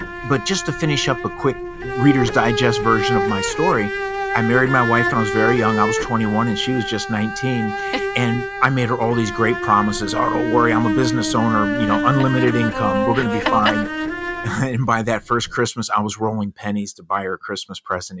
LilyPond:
\new Staff \with { instrumentName = "cello" } { \time 4/4 \tempo 4 = 132 f'1 | g'4 gis'4~ gis'16 g'4 ais'8 gis'16~ | gis'16 g'2 f'4 g'8.~ | g'16 a'4 g'2~ g'8.~ |
g'1 | f'2 dis'2~ | dis'4 d'2 dis'8 d'8 | c'4 ais8 c'8 d'8 dis'8 f'4 | }